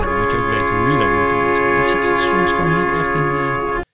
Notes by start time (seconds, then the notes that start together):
0.00 C#3 F4 G#4 C#5